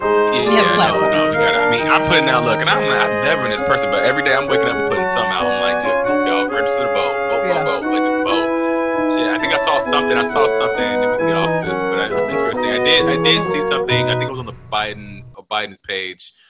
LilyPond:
<<
  \new Staff \with { instrumentName = "trumpet" } { \time 4/4 \tempo 4 = 134 c''4 d''4 dis''4 f''4 | g''2 dis''2 | f''2 fis''4 a''4 | gis''4. fis''4 f''4.~ |
f''4. fis''4 gis''4.~ | gis''4 a''4 gis''4 fis''4~ | fis''4 gis''4 fis''4 e''4 | dis''4 cis''2 b'4 | }
  \new Staff \with { instrumentName = "horn" } { \time 4/4 gis'2 ais'2~ | ais'2 c''2 | cis''1 | d''4 cis''4 b'8 cis''4.~ |
cis''4. b'2~ b'8~ | b'4 cis''4 gis'4 cis''4 | b'2 ais'4 gis'4 | fis'4 gis'4 fis'2 | }
  \new Staff \with { instrumentName = "trombone" } { \time 4/4 dis'4 f'4 dis'4. d'8 | dis'2 gis'2~ | gis'2 cis'4 fis'4~ | fis'4 f'8 fis'4 gis'4.~ |
gis'4. fis'4 e'4.~ | e'1 | dis'4 e'8 dis'8 cis'4 b8 cis'8 | dis'8 b4 ais16 gis16 ais4 dis'4 | }
  \new Staff \with { instrumentName = "tuba" } { \time 4/4 gis4 g8 f8 g8 dis8 ais4 | dis2 gis2 | cis'2 a8 gis8 fis4 | b4 cis'8 d'4 cis'4.~ |
cis'4. dis'4 e'4. | dis'4 cis'4 b4 a4 | b4 e4 fis4 gis8 ais8 | b4 e4 fis4 b,4 | }
>>